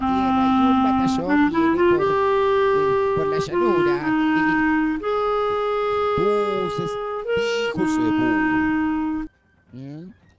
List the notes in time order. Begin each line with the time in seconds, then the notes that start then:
0.00 C4
1.25 D4
1.50 E4
1.75 F4
1.97 G4
3.50 F4
3.99 D#4
5.00 G#4
7.24 A#4
7.74 D#4